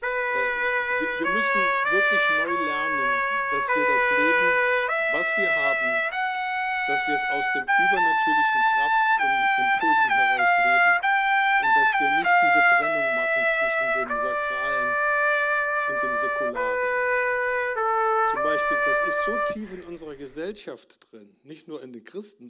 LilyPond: \new Staff \with { instrumentName = "trumpet" } { \time 4/4 \tempo 4 = 98 b'2 cis''4 d''4 | cis''2 b'2 | e''2 fis''2~ | fis''8 g''8 a''2 g''4 |
a''8 g''8 f''4 g''4 a''8 g''8 | f''4 e''2 d''4~ | d''2. b'4~ | b'4 a'4 d''2 | }